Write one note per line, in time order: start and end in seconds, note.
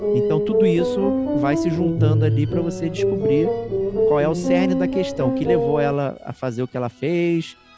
0.00 0.49 G#3
0.50 0.75 A3
0.77 1.01 B3
1.01 1.25 C4
1.26 1.50 D4
1.50 1.75 E4
1.76 1.96 E3
1.96 2.46 A2
2.51 2.96 F#3
2.96 3.21 G3
3.21 3.44 A3
3.44 3.69 A#3
3.70 3.94 G3
3.95 4.19 A3
4.19 4.43 F3
4.43 4.91 C4
4.91 5.16 C#4
5.19 5.43 C4
5.45 5.94 A#3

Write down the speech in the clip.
Então tudo isso vai se juntando ali para você descobrir qual é o cerne da questão, que levou ela a fazer o que ela fez,